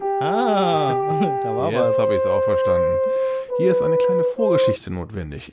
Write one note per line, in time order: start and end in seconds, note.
0.00 1.72 G4
1.74 3.47 C5
3.48 4.35 B4
4.36 4.76 C5